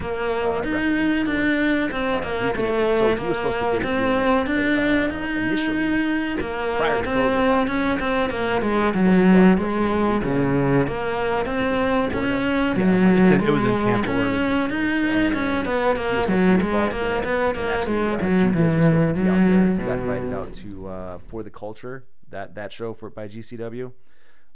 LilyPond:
\new Staff \with { instrumentName = "cello" } { \time 4/4 \tempo 4 = 94 ais4 dis'4 d'4 c'8 ais8 | a4 ais4 c'4 d'4 | dis'2 ais4 c'4 | cis'8 c'8 ais8 gis8 fis4 gis4 |
cis4 ais4 c'4 cis'4 | fis4 gis4 cis'4 dis'4 | cis'8 b8 ais8 fis8 gis8 ais8 b8 ais8 | gis8 fis8 e4 fis4 b,4 | }